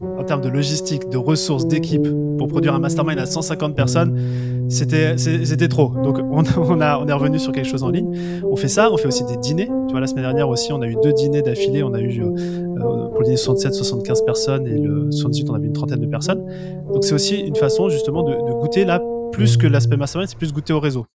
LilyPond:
\new Staff \with { instrumentName = "tuba" } { \time 4/4 \tempo 4 = 96 fis2~ fis8 e8 d4 | e4 fis4 b,2~ | b,4. c'4 b4 c'8~ | c'8 f4 g8 a8 b4 c'8~ |
c'8 ais4 a4 g4 f8~ | f8 ais8 a8 g4 a4 d8~ | d2 fis4 g4 | a4 ais2 ais,4 | }